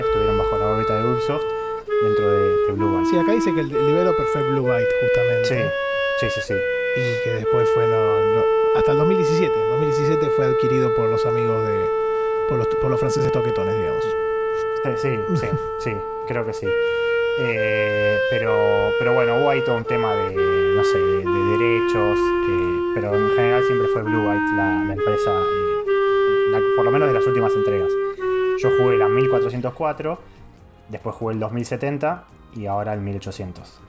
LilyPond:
\new Staff \with { instrumentName = "clarinet" } { \time 4/4 \tempo 4 = 65 a'2 gis'4 e'4 | a'4 b'4 cis''4 b'4 | a'1~ | a'1~ |
a'2 ais'4 c''4 | ais'4. a'8 g'4 f'4~ | f'4 g'4 dis'4 gis'4 | g'2~ g'8 fis'8 g'4 | }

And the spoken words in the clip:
estuvieron bajo la órbita de Ubisoft dentro de, de Blue Byte. Sí, acá dice que el el developer fue Blue Byte, justamente. sí, sí, sí. sí. Y que después fue no, no- hasta el 2017. 2017 fue adquirido por los amigos de. por los, por los franceses toquetones, digamos. Sí, sí, sí, sí, creo que sí. Eh, pero, pero bueno, hubo ahí todo un tema de, no sé, de, de derechos, eh, pero en general siempre fue Blue Byte la, la empresa, eh, la- por lo menos de las últimas entregas. Yo jugué la 1404, después jugué el 2070 y ahora el 1800.